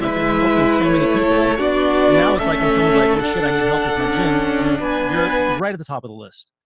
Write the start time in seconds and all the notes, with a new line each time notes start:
0.00 G#3 E4 B4 E5
0.83 A3 C#5
1.19 A4
1.58 B3 D4 F#4 D5
2.38 A3 C#4 A4 E5
3.19 D4 F#5
4.00 C#4
4.79 B3 B4 G#5